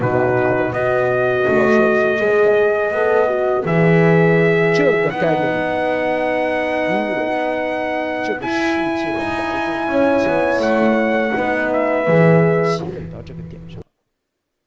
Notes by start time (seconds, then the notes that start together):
0.00 B2 D#4 F#4 B4
0.72 B3 F#4 B4 D#5
1.47 A3
2.19 G#3 G#4
2.91 B3 A4
3.27 F#4
3.64 E3 G#4 E5
5.10 B3 D#4 F#5
8.41 E4 G#5
9.17 D#4
9.87 C#4 C#5
10.26 B3
10.58 A3 F#5
11.32 B3 D#4 B4
11.72 E5
12.07 E3 G#4